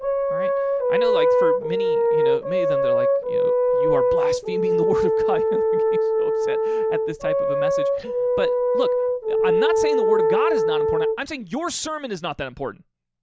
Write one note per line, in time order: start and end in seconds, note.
0.00 0.80 C#5
0.80 1.60 B4
1.61 2.41 A#4
2.41 3.21 C#5
3.22 4.42 B4
4.43 7.20 A4
7.20 8.00 C#5
8.03 9.22 B4
9.22 11.19 A4